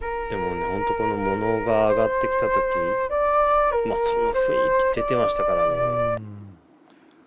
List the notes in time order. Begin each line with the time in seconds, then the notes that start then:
0.01 A#4
1.88 C5
3.10 D5
3.71 A#4
4.33 C5
4.95 D5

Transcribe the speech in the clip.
でもね本当この物が上がってきた時まあその雰囲気出てましたからね、うん。